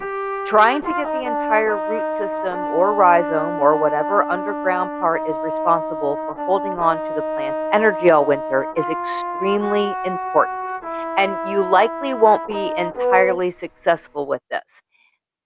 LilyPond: \new Staff \with { instrumentName = "trombone" } { \time 4/4 \tempo 4 = 144 g'2 f'8 dis'8 d'4 | dis'2 d'2~ | d'1~ | d'16 dis'2. d'8.~ |
d'16 dis'2.~ dis'8.~ | dis'4 f'2 fis'4~ | fis'2 e'2~ | e'2 dis'4 b4 | }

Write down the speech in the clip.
Trying to get the entire root system or rhizome or whatever underground part is responsible for holding on to the plant's energy all winter is extremely important. And you likely won't be entirely successful with this.